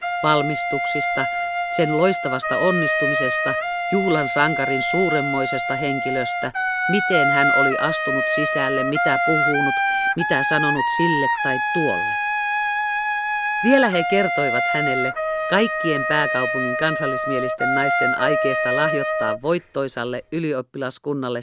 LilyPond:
\new Staff \with { instrumentName = "trumpet" } { \time 4/4 \tempo 4 = 99 f''1 | dis''2 f''2~ | f''2~ f''8. fis''4 f''16~ | f''8. dis''2 f''4 g''16~ |
g''8. gis''4 ais''4 gis''4~ gis''16~ | gis''2. f''4~ | f''4 dis''2.~ | dis''4 f''4 dis''2 | }